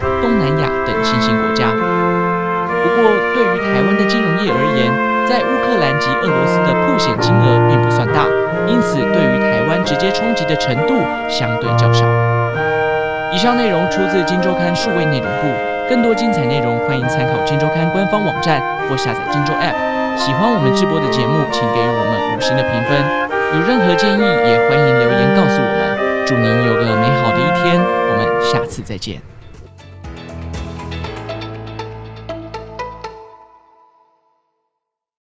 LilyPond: <<
  \new Staff \with { instrumentName = "trumpet" } { \time 4/4 \tempo 4 = 67 c''2. d''4 | dis''4 c''4 d''4 c''4 | ais'2 dis''4 f''4~ | f''4 d''4 g''2~ |
g''4 f''2 g''4~ | g''2 a''4 ais''4~ | ais''4 gis''4 g''4 f''4 | g''4 dis''4 f''4 d''4 | }
  \new Staff \with { instrumentName = "clarinet" } { \time 4/4 g'4 a'2 ais'4~ | ais'4 c''4. ais'4 a'8 | f'4 g'8 gis'8 ais'4 c''4 | ais'1 |
c''2 ais'2~ | ais'2 dis''2 | d''4 c''4 ais'8 c''8 d''4~ | d''4. c''16 ais'16 c''4. ais'8 | }
  \new Staff \with { instrumentName = "trombone" } { \time 4/4 e'2 f'2 | g'4 f'2 dis'4 | d'4 dis'2. | d'8 dis'8 f'4 dis'2~ |
dis'2 d'4 dis'4~ | dis'8 f'8 g'8 f'8 dis'8 f'8 g'4 | f'8 dis'16 d'16 dis'8 f'8 g'8 a'8 ais'4~ | ais'4 g'4 f'2 | }
  \new Staff \with { instrumentName = "double bass" } { \time 4/4 c'4 a4 f4 ais4 | g4 a4 ais4 f4 | ais,4 dis8 f8 g4 gis4 | ais4 ais,4 dis4 dis'8 d'8 |
c'8 ais8 gis4 ais4 dis4~ | dis4 dis'8 d'8 c'4 g8 a8 | ais4 c'8 d'8 dis'4 ais4 | g4 c'8 ais8 a8 f8 ais4 | }
>>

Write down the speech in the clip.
东南亚等新兴国家。不过，对于台湾的金融业而言，在乌克兰及俄罗斯的曝险金额并不算大，因此对于台湾直接冲击的程度相对较小。以上内容出自《金周刊》数位内容部，更多精彩内容欢迎参考《金周刊》官方网站或下载《金周》App。喜欢我们直播的节目，请给予我们五星的评分。有任何建议，也欢迎留言告诉我们。祝您有个美好的一天，我们下次再见。